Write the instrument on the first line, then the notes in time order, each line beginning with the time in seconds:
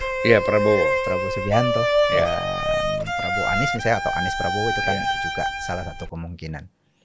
violin
0.00 C5
1.52 D5
2.25 D#5
3.06 F5
3.78 G5